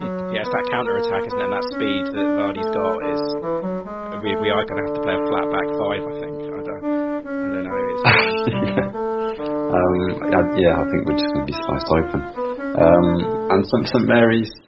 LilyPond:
\new Staff \with { instrumentName = "bassoon" } { \time 4/4 \tempo 4 = 141 fis4 b4 ais4 b4 | cis'4 d'4 a4 d4 | e8 fis8 gis4 a4 d4~ | d1 |
d'4 cis'4 b4 a4 | g4 a4 d2 | d'4 cis'4 d'4 e'4 | f'4 b8 cis'8 d'4 a4 | }